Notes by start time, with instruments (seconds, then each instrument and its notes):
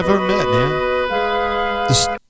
0.00 bassoon B3, clarinet F#4, oboe B4, flute D#5
1.08 bassoon G#3, clarinet G#4, flute F5